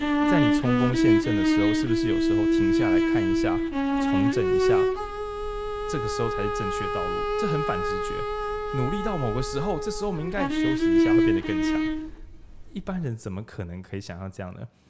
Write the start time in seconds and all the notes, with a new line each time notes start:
0.00 D4
0.64 B3
0.93 E4
1.23 D#4
1.87 E4
3.72 C#4
4.33 F#4
4.95 G#4
10.17 F#4
10.37 C#4
10.50 D#4
10.79 E4
11.43 D#4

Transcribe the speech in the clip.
在你冲锋陷阵的时候，是不是有时候停下来看一下，重整一下，这个时候才是正确道路。这很反直觉，努力到某个时候，这时候我们应该休息一下，会变得更强。一般人怎么可能可以想象这样呢？